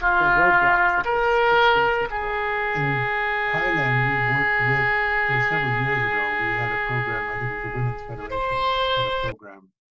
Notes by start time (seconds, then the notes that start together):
0.00 F4
1.04 A#4
2.10 G#4
8.30 C5